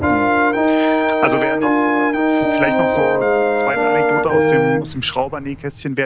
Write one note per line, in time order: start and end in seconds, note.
0.00 0.54 D4
0.00 0.55 F4
0.00 2.66 A#4
0.00 0.53 F5
0.53 1.61 D#4
0.53 1.62 D#4
0.53 1.60 G5
1.60 2.13 D4
1.60 2.14 F4
1.60 2.12 G#5
2.12 2.40 D#4
2.12 3.74 D#4
2.12 3.20 G5
2.41 2.66 D4
2.66 2.93 C4
2.66 3.73 C5
2.95 3.19 A#3
3.19 3.72 G#3
3.19 4.27 F5
3.72 4.26 A#3
3.72 4.27 D4
3.72 4.82 A#4
4.28 4.82 D#3
4.28 4.84 A#3
4.28 4.82 G5